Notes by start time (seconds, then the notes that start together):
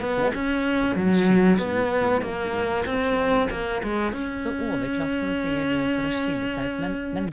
0.00 B3
0.34 C#4
0.95 F#3
1.58 B3
2.21 A#3
2.85 C4
3.50 A#3
3.83 G#3
4.12 C#4